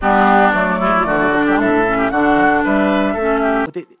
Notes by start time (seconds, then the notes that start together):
0.01 G3 B3 D4 G4
0.51 F#3 A3 D5
0.79 E4
1.05 D3 F#4
1.33 D4
1.46 G4
1.58 A2 A4 E5
1.86 C#4
1.97 G4
2.09 D3 D4 F#4 F#5
2.64 G3 B4 E5
3.13 A3 C#4 A4
3.42 G4